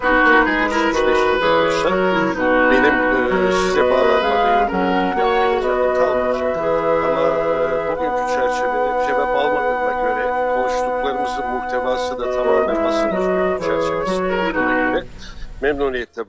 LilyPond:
<<
  \new Staff \with { instrumentName = "flute" } { \time 4/4 \tempo 4 = 128 b'2. cis''4~ | cis''4 b'2 cis''4 | dis''4 f''4 fis''2 | dis''4. e''2~ e''8~ |
e''4 fis''2.~ | fis''1~ | fis''2 dis''4 e''4 | dis''4 cis''2 b'4 | }
  \new Staff \with { instrumentName = "oboe" } { \time 4/4 fis'4 gis'8 ais'8 b'2 | ais'4 fis'2 ais'4 | b'2 ais'4 cis''4 | b'1~ |
b'1~ | b'1~ | b'1~ | b'2~ b'8 ais'8 fis'4 | }
  \new Staff \with { instrumentName = "clarinet" } { \time 4/4 dis'4. e'8 fis'4 gis'4 | fis'8 e'8 dis'2 fis'4~ | fis'4 gis'4 cis'4 fis'4~ | fis'2 gis'2~ |
gis'4 dis'2.~ | dis'1~ | dis'2 fis'4 e'4 | fis'4 gis'4 fis'8. e'16 dis'4 | }
  \new Staff \with { instrumentName = "bassoon" } { \time 4/4 b8 ais8 gis4 dis4 e4 | fis4 b,2 fis4 | b8 ais8 gis4 fis4 ais4 | b4 b,4 e2~ |
e4 b2.~ | b1~ | b2~ b8 ais8 gis4 | fis4 e4 fis4 b,4 | }
>>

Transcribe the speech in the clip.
Türkiye'de bir suç teşkil ediyorsa benim e, size bağlanma ve yorum yapma imkanım kalmayacak. Ama e, bugünkü çerçevede cevap almadığıma göre konuştuklarımızın muhtevası da tamamen basın özgürlüğü çerçevesinde olduğuna göre memnuniyetle